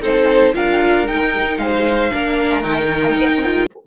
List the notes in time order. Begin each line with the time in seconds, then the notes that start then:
0.00 C4 D#4 A4 C5
0.53 D4 F4 A#4 F5
1.07 D#4 G5
1.57 G#3 C5 F5
2.11 A#3 D4 A#4
2.63 D#3 D#4 G5
3.16 D#4
3.43 F4